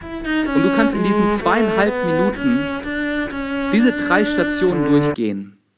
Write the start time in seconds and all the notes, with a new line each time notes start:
0.01 E4
0.25 D#4
0.45 C#4
0.92 G#3
1.40 A3
1.85 B3
2.36 C#4
2.83 D4
3.30 C#4
3.78 D4
4.70 D3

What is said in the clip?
Und du kannst in diesen zweieinhalb Minuten diese drei Stationen durchgehen,